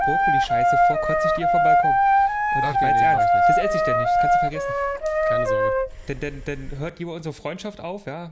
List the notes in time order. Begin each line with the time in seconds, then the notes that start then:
0.00 G5
0.48 F5
0.93 D#5
1.40 F5
1.82 G5
2.27 G#5
2.73 G5
3.17 F5
3.61 D#5
4.04 F5
4.53 C#5
5.00 D#5
5.44 C5